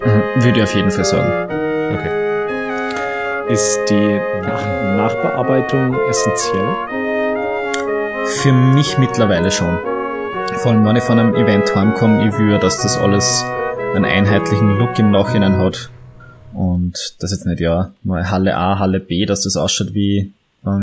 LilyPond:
<<
  \new Staff \with { instrumentName = "trumpet" } { \time 4/4 \tempo 4 = 122 dis''2 f''4 fis''4~ | fis''4 gis''8 fis''8 f''4 dis''4~ | dis''4 f''2 dis''4 | f''8 dis''8 cis''4 dis''4 f''4 |
dis''4 cis''2 b'4 | cis''2 dis''4 e''4 | fis''4 e''4 dis''2 | e''8 dis''8 cis''2 b'4 | }
  \new Staff \with { instrumentName = "horn" } { \time 4/4 c''2 d''4 dis''4~ | dis''2~ dis''8 cis''8 c''4~ | c''4 cis''2 a'8 ais'8 | c''4 ais'4 gis'2~ |
gis'2 ais'4 gis'4 | fis'8 gis'8 ais'4 b'2 | ais'4 gis'8 ais'8 b'2~ | b'2~ b'8 ais'8 fis'4 | }
  \new Staff \with { instrumentName = "trombone" } { \time 4/4 gis'2. ais'4 | gis'1~ | gis'2~ gis'8 fis'4. | f'2 dis'4. cis'8~ |
cis'8 c'8 f'4 fis'4 dis'4 | cis'4 fis'2 gis'4 | cis'8 dis'8 e'4 fis'2 | e'8 fis'8 gis'4 fis'8. e'16 dis'4 | }
  \new Staff \with { instrumentName = "tuba" } { \time 4/4 gis2 g8 f8 dis4 | gis4 c'4 cis'4 gis4~ | gis4 cis'8 c'8 ais4 c'8 ais8 | a4 ais4 c'4 cis'4 |
gis4 cis4 fis4 gis4 | ais4 fis4 b8 ais8 gis4 | fis4 cis4 b,4 b8 ais8 | gis8 fis8 e4 fis4 b,4 | }
>>